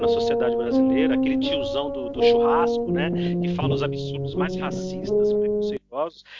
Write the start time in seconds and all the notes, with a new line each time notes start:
0.00 A#3
0.70 C4
1.43 C#4
2.18 A#3
2.86 F3
3.61 C#3
4.35 F#3
5.06 G#3